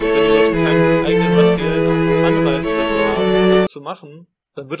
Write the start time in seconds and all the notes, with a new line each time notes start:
0.00 A3 E4 A4 C#5
0.51 E3 G#4 B4
1.05 F3 A4
1.31 A3 D5
1.57 E3 E4 G#4 B4
2.63 A3 A4 C#5
2.89 G#3
3.14 F#3 F#4 D5